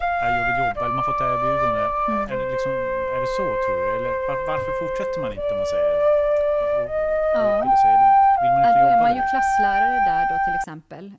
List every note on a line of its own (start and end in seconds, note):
0.00 0.75 F5
0.75 2.27 D5
2.30 5.33 C5
5.35 6.85 D5
6.85 7.61 D#5
7.61 8.36 G5
8.36 9.12 F5
9.12 10.64 G5